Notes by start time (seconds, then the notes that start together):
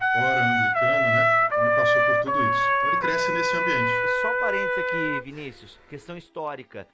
0.00 F#5
0.74 E5
1.50 D5
2.26 C#5
3.02 B4